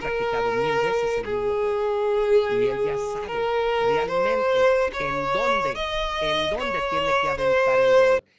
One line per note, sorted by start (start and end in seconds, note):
0.00 1.23 A#4
1.24 3.27 G#4
3.27 4.08 A#4
4.08 4.90 C5
4.92 5.75 C#5
5.75 6.57 D#5
6.59 7.37 C#5
7.37 8.19 C5